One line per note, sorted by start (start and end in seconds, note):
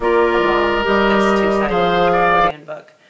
0.00 0.40 A#3
0.00 0.83 F4
0.00 1.69 A#4
0.00 0.85 D5
0.42 0.84 G#3
0.83 1.69 G3
0.83 1.66 G4
0.83 1.70 D#5
1.66 2.51 F3
1.66 2.50 G#4
1.66 2.11 C5
1.66 2.51 F5
2.12 2.51 D5